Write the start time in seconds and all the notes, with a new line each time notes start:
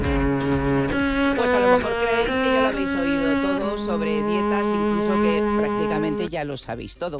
0.00 C#3
0.91 C#4
1.36 B3
1.81 A#3
2.27 C4
2.73 C#4
3.61 G#3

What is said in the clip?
Pues a lo mejor creéis que ya lo habéis oído todo sobre dietas, incluso que prácticamente ya lo sabéis todo.